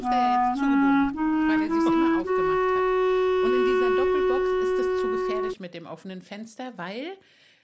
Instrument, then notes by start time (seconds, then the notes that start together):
clarinet
0.00 B3
0.55 C#4
1.13 D#4
1.67 E4
2.23 F#4